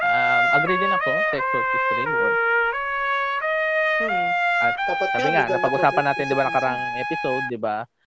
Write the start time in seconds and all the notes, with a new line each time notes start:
0.00 F5
0.66 C#5
1.00 D#5
1.38 C5
2.05 A#4
2.72 C#5
3.40 D#5
4.08 F5
4.77 G5
5.46 G#5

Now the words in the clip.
Um, agree din ako, sex work is real work. Hmm. At Dapat Sabi nga, napag-usapan natin, di ba, nakarang episode, di ba?